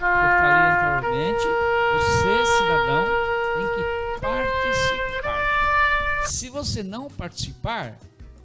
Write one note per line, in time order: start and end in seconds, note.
0.00 1.02 F4
1.02 4.18 A#4
4.22 5.22 C5
5.22 6.27 D5